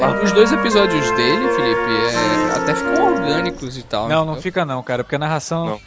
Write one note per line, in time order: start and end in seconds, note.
0.00 0.71 G3
0.00 0.72 A#3
0.00 0.71 A#4
0.00 0.35 D#5
0.35 0.70 C#5
0.70 1.41 A3
0.70 2.13 F4
0.70 1.40 C5
0.70 1.75 C5
1.41 2.12 A#3
1.41 2.11 C#5
1.75 2.11 A#4
2.13 2.83 F3
2.13 2.48 D#4
2.13 2.84 A4
2.13 2.49 C5
2.49 3.55 C#4
2.49 3.54 A#4
2.83 3.54 A#2
2.83 3.54 F4